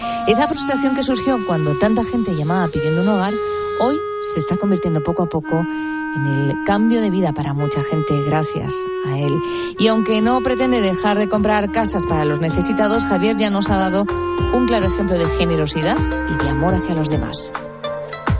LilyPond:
\new Staff \with { instrumentName = "clarinet" } { \time 4/4 \tempo 4 = 111 ais4 cis'4 fis'2~ | fis'8 gis'8 ais'4 gis'2~ | gis'2 dis'2~ | dis'2 gis'2 |
fis'4 f'4 fis'2~ | fis'4. dis'8 f'4 cis'4~ | cis'4 dis'4 f'2 | g'4 dis'2. | }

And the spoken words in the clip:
Esa frustración que surgió cuando tanta gente llamaba pidiendo un hogar, hoy se está convirtiendo poco a poco en el cambio de vida para mucha gente gracias a él. Y aunque no pretende dejar de comprar casas para los necesitados, Javier ya nos ha dado un claro ejemplo de generosidad y de amor hacia los demás.